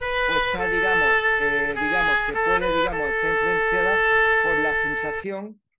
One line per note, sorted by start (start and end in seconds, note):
0.01 0.58 B4
0.58 1.74 A4
1.74 2.32 G#4
2.34 2.60 A4
2.60 2.89 B4
2.91 5.24 A4